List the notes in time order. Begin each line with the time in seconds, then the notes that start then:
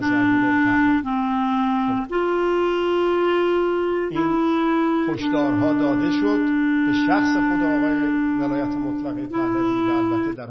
0.00 D4
1.03 C4
2.09 F4
4.12 E4
5.17 D4
9.30 E4